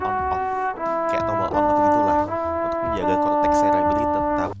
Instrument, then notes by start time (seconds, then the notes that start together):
trombone
0.00 F#4
0.76 E4
1.52 D4
2.26 E4
3.00 D4